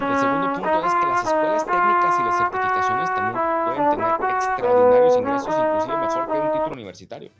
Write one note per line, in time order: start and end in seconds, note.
0.00 0.62 C#4
0.64 0.82 D#4
0.82 1.24 F4
1.24 1.66 D#4
1.68 2.52 F4
2.52 3.34 F#4
3.34 3.76 E4
3.76 3.97 D4
3.98 4.19 E4
4.21 4.60 F#4
4.60 5.22 B3
5.22 5.43 C#4
5.47 5.88 D#4
5.88 6.28 E4
6.28 6.70 D#4